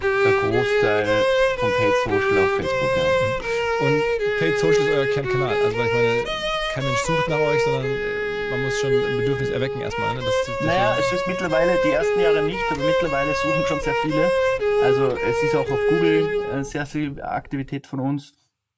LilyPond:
\new Staff \with { instrumentName = "violin" } { \time 4/4 \tempo 4 = 115 g'4 gis'4 c''4 b'4 | g'4 c''4. ais'4. | gis'2 fis'8 gis'8 ais'4 | dis''4 cis''8 b'8 ais'4 gis'4~ |
gis'2. ais'8 c''8 | cis''2 c''4 gis'4 | ais'8 c''8 cis''4. ais'8 c''4 | gis'4 ais'4 gis'2 | }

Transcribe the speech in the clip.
der Großteil vom Paid Social auf Facebook, ja. Mhm. Und Paid Social ist euer Kernkanal. Also, weil ich meine, kein Mensch sucht nach euch, sondern äh, man muss schon ein Bedürfnis erwecken erstmal. Ne? Das ist naja, es ist mittlerweile, die ersten Jahre nicht, aber mittlerweile suchen schon sehr viele. Also, es ist auch auf Google äh, sehr viel Aktivität von uns.